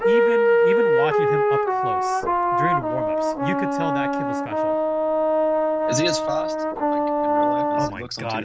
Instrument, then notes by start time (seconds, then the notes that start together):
trombone
0.00 A#4
1.10 G#4
1.67 F#4
2.25 F4
2.81 D#4
3.36 C#4
4.49 D#4
6.79 D4